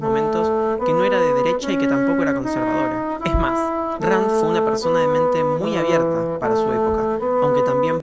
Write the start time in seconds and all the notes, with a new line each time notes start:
0.00 A3
0.78 B3
1.61 C#4
2.43 D#4
3.20 E4
4.00 A3
4.80 B3
5.59 E3
6.41 A3
7.19 B3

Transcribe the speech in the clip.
momentos que no era de derecha y que tampoco era conservadora. Es más, Rand fue una persona de mente muy abierta para su época, aunque también